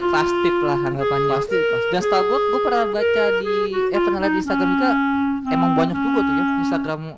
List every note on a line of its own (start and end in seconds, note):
0.00 0.97 F4
0.97 1.46 G#4
1.48 1.97 A#4
1.99 2.97 G#4
2.97 3.43 A#4
3.43 3.68 G#4
3.70 3.91 F#4
3.91 4.16 F4
4.18 4.43 D#4
4.44 5.42 C#4
5.42 5.90 C4
5.90 6.89 C#4